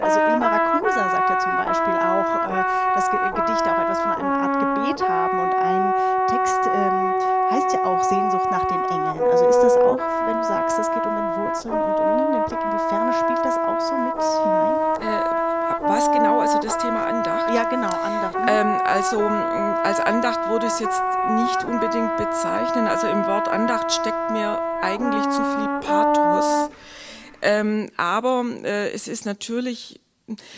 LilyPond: \new Staff \with { instrumentName = "trombone" } { \time 4/4 \tempo 4 = 72 dis'8 e'8 fis'4 e'4 fis'4 | e'4 cis'4 fis'2~ | fis'2. b4 | e'2 dis'4 e'4~ |
e'4 dis'4 e'4 d'4 | e'2 fis'4 e'4~ | e'4 fis'4 e'2~ | e'2 cis'4 d'4 | }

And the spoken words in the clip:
Also Ilma Rakusa sagt ja zum Beispiel auch, äh, dass Gedichte auch etwas von einer Art Gebet haben und ein Text ähm, heißt ja auch Sehnsucht nach den Engeln. Also ist das auch, wenn du sagst, es geht um den Wurzeln und, und ne, den Blick in die Ferne, spielt das auch so mit hinein? Äh, was genau, also das Thema Andacht? Ja, genau, Andacht. Mhm. Ähm, also als Andacht würde ich es jetzt nicht unbedingt bezeichnen. Also im Wort Andacht steckt mir eigentlich zu viel Pathos. Mhm. Ähm, aber äh, es ist natürlich